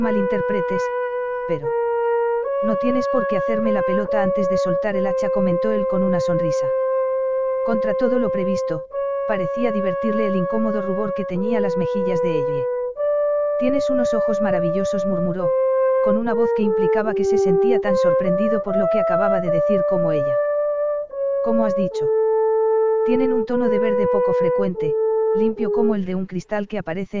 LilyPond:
\new Staff \with { instrumentName = "horn" } { \time 4/4 \tempo 4 = 74 b'2 ais'4 cis''4~ | cis''8 c''8 cis''4 c''2~ | c''2. cis''4~ | cis''2 b'2 |
d''2. c''4 | ais'8 a'8 g'4 c''8 d''8 e''4 | d''2 cis''4 a'4~ | a'4 b'4. a'4 gis'8 | }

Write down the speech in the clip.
malinterpretes, pero... No tienes por qué hacerme la pelota antes de soltar el hacha, comentó él con una sonrisa. Contra todo lo previsto, parecía divertirle el incómodo rubor que teñía las mejillas de ella. Tienes unos ojos maravillosos, murmuró, con una voz que implicaba que se sentía tan sorprendido por lo que acababa de decir como ella. ¿Cómo has dicho? Tienen un tono de verde poco frecuente, limpio como el de un cristal que aparece